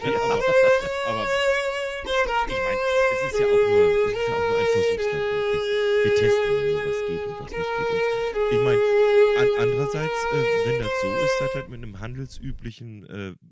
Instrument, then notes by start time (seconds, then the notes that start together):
violin
0.00 A#4
0.40 C5
0.80 C#5
2.06 C5
2.26 A#4
2.48 C5
3.32 G#4
4.13 A#4
4.97 G#4
7.52 A#4
8.32 G#4
9.98 A#4
10.82 C5